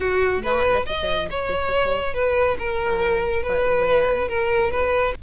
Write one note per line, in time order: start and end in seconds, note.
0.00 0.42 F#4
0.42 0.85 B4
0.86 1.29 D#5
1.30 2.14 C#5
2.14 2.57 B4
2.58 3.43 A#4
3.43 4.28 B4
4.28 4.71 A#4
4.71 5.14 B4